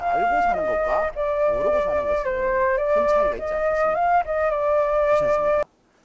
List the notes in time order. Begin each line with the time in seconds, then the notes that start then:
0.00 F5
0.53 D#5
1.15 D5
2.24 C5
2.77 D5
3.38 D#5
3.94 F5
4.25 D#5
4.50 D5